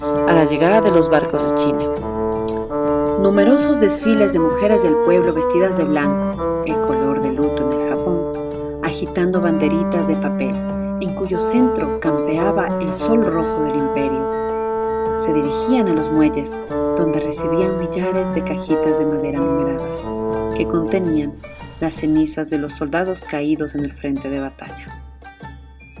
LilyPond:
\new Staff \with { instrumentName = "bassoon" } { \time 4/4 \tempo 4 = 90 d4 e4 d4 a,4 | d4 d'4 cis'8 b8 ais4 | b8 fis8 g8 e8 a4 d4~ | d2 g2~ |
g4 a4 d8 e8 fis8 d8 | a1~ | a4 d4 e4 fis4 | dis4 e4 a,2 | }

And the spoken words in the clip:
a la llegada de los barcos de China. Numerosos desfiles de mujeres del pueblo vestidas de blanco, el color de luto en el Japón, agitando banderitas de papel, en cuyo centro campeaba el sol rojo del imperio. Se dirigían a los muelles, donde recibían millares de cajitas de madera numeradas, que contenían las cenizas de los soldados caídos en el frente de batalla.